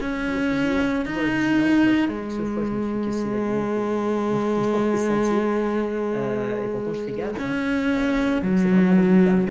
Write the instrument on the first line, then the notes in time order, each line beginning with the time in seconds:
cello
0.00 C#4
1.05 D#4
2.08 G#3
7.38 C#4
8.42 F#3